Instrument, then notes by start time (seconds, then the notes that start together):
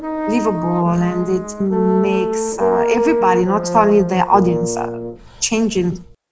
bassoon
0.00 D#4
0.84 G#3
1.69 A3
2.58 A#3
3.43 F3
4.28 A#2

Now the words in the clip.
livable and it makes uh, everybody, not only the audience, uh, changing